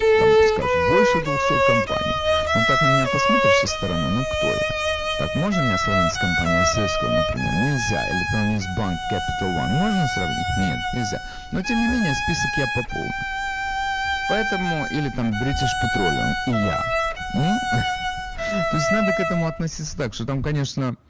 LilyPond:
\new Staff \with { instrumentName = "violin" } { \time 4/4 \tempo 4 = 98 a'4 b'4 cis''4 dis''4 | e''4 cis''4 dis''2~ | dis''4 e''4 fis''8 e''8 dis''4 | gis''2 fis''2~ |
fis''2. gis''4~ | gis''4 g''2.~ | g''4 fis''2 e''4 | fis''2 e''2 | }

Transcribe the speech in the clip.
там скажут, больше 200 компаний. Но так на меня посмотришь со стороны, ну кто я? Так, можно меня сравнить с компанией Cisco, например? Нельзя. Или там есть банк Capital One. Можно сравнить? Нет, нельзя. Но, тем не менее, список я пополню. Поэтому, или там British Petroleum, и я. Ну, то есть надо к этому относиться так, что там, конечно,